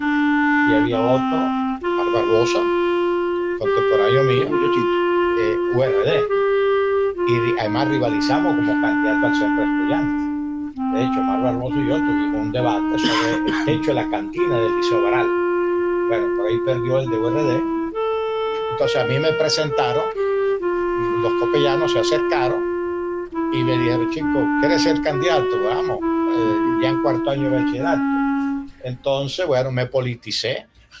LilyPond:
\new Staff \with { instrumentName = "clarinet" } { \time 4/4 \tempo 4 = 67 d'4 c'4 f'2 | g'4 f'4. g'16 gis'16 g'4 | f'8 dis'8 d'2. | c'4 d'4 dis'2 |
f'2. e'4 | a'4 ais'4 a'8 g'8 f'4~ | f'2 e'4 d'4 | fis'4 e'4. d'8 cis'4 | }